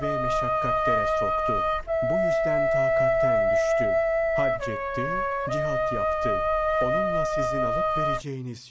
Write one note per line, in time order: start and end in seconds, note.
0.00 1.82 D#5
1.86 4.59 E5
4.59 5.48 C#5
5.48 8.20 D#5